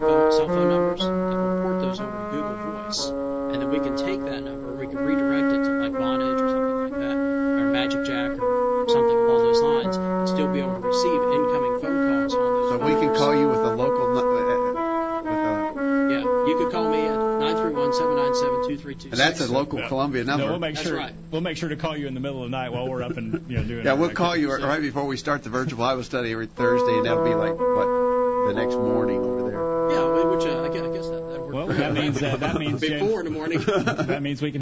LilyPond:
\new Staff \with { instrumentName = "bassoon" } { \time 4/4 \tempo 4 = 61 dis8 f8 fis4 gis4 cis4~ | cis4 cis'4 c'4 cis'4~ | cis'8 b8 ais4 fis4 b4 | cis'8 b8 a4 b4 e'8 dis'8 |
cis'8 b8 a4 b4 e4~ | e1~ | e2. b8 e8 | b4 b,4 e2 | }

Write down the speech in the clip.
phone, cell phone numbers and we'll port those over to Google Voice. And then we can take that number and we can redirect it to like Vonage or something like that, or Magic Jack or something along those lines, and still be able to receive incoming phone calls on those. so we can numbers. call you with a local, nu- uh, with a, Yeah, you could call me at nine three one seven nine seven two three two and that's a local Yeah. Columbia No, number. we'll make That's sure right. we'll make sure to call you in the middle of the night while we're up and you know doing. yeah, our we'll call you activities. right before we start the virtual Bible study every Thursday, and that'll be like what the next morning over there. Yeah, which uh, I guess, that that worked. Well, that means uh, that means James, before in the morning, that means we can